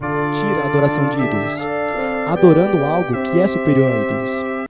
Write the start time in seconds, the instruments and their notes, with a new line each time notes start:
0.00 tuba D3, trombone F4, horn A4, trumpet D5
0.77 tuba D4
1.17 trombone G4, trumpet E5
1.56 trombone A4, horn D5, trumpet F5
1.95 tuba C4
2.34 tuba B3, trombone G4, trumpet G5
3.13 tuba C4, horn C5, trumpet E5